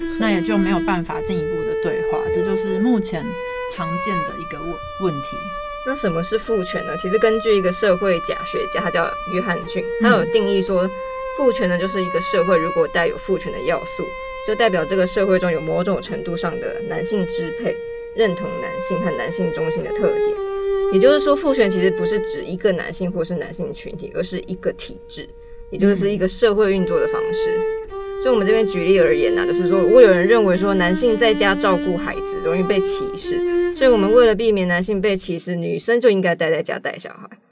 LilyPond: \new Staff \with { instrumentName = "viola" } { \time 4/4 \tempo 4 = 56 e'4 a'2 b'8 cis''8 | d''2 dis''4 d''4~ | d''4 ais'4 c''4 cis''4 | c''2. ais'4~ |
ais'4 c''4 ais'8 gis'8 g'4 | a'4 ais'2.~ | ais'4 a'4 g'4 f'4~ | f'8 dis'8 d'4 g'4 f'8 dis'8 | }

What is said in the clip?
那也就没有办法进一步的对话。这就是目前常见的一个问问题。那什么是父权呢？其实根据一个社会假学家，他叫约翰逊，他有定义说。父权呢，就是一个社会如果带有父权的要素，就代表这个社会中有某种程度上的男性支配、认同男性和男性中心的特点。也就是说，父权其实不是指一个男性或是男性群体，而是一个体制，也就是一个社会运作的方式。所以，我们这边举例而言呢，就是说，如果有人认为说男性在家照顾孩子容易被歧视，所以我们为了避免男性被歧视，女生就应该待在家带小孩。